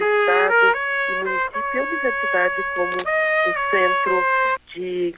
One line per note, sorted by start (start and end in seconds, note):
0.00 0.49 G#4
0.49 0.73 A#4
0.73 1.24 C#5
1.25 1.50 C5
1.53 3.04 C#5
3.04 3.55 D#5
3.55 4.06 C#5
4.06 4.56 C5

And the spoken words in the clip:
Estado e município e a universidade como um centro de